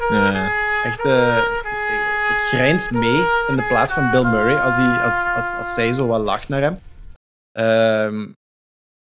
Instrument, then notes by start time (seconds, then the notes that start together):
oboe
0.00 A#4
0.33 G#4
0.98 A#4
1.64 G#4
2.94 A#4
3.57 G#4
3.89 F#4
4.22 F4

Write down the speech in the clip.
Ja. Echt, eh, ik, ik grijns mee in de plaats van Bill Murray als, hij, als, als, als zij zo wat lacht naar hem. Ehm,